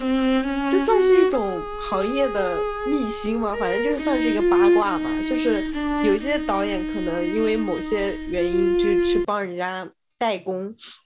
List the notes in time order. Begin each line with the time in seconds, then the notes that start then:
0.00 C4
0.43 C#4
0.87 F#4
1.31 G#4
3.52 A#4
3.98 D#4
4.38 F4
4.84 D#4
5.74 D4
6.19 D#4
8.37 F4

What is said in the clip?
这算是一种行业的秘辛吗？反正就是算是一个八卦吧，就是。有些导演可能因为某些原因就去帮人家代工，